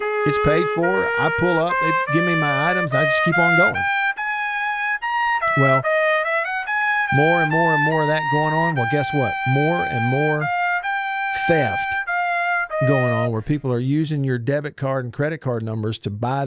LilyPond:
\new Staff \with { instrumentName = "trumpet" } { \time 4/4 \tempo 4 = 144 gis'2 ais'2 | c''4 d''2 dis''4 | f''4 g''4 gis''2 | ais''4 e''4 dis''4 e''8 fis''8 |
gis''4 g''4 a''4 ais''4~ | ais''4 g''2.~ | g''4 f''4 g''2~ | g''4 f''4. dis''4. | }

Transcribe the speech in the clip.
It's paid for. I pull up, they give me my items. I just keep on going. Well, more and more and more of that going on. Well, guess what? More and more theft going on where people are using your debit card and credit card numbers to buy